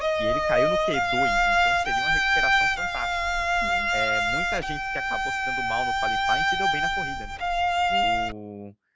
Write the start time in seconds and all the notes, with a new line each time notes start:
0.00 D#5
0.93 F5
1.85 G5
2.76 F5
4.62 G5
7.39 F5